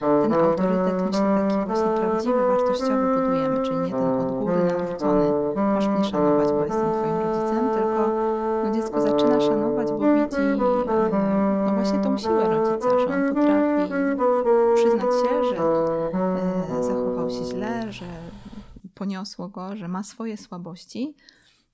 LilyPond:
\new Staff \with { instrumentName = "bassoon" } { \time 4/4 \tempo 4 = 108 d8 e8 fis4 g4 a4 | b4 c'2 c4 | f4 d4 g4 d4 | a1 |
d2 d'8 cis'8 b8 a8 | g2 a4 b8 cis'8 | d'4 cis'8 b8 ais4 b4 | e4 fis4 b,2 | }